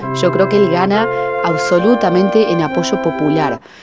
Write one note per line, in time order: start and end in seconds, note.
0.00 0.90 C3
0.00 0.90 E4
0.00 0.91 G4
0.00 0.90 C5
0.91 1.78 A3
0.91 2.70 F4
0.91 1.76 C5
0.91 1.77 F5
1.76 2.67 A#3
1.76 2.66 D5
1.76 3.56 G5
2.67 3.57 C4
2.67 3.58 E4
2.67 3.11 C5
3.11 3.56 G4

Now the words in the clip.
yo creo que él gana absolutamente en apoyo popular,